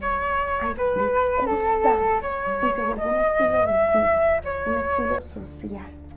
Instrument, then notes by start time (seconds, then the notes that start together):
flute
0.01 C#5
0.77 B4
1.46 A4
2.21 C#5
2.97 D#5
3.66 E5
4.44 C#5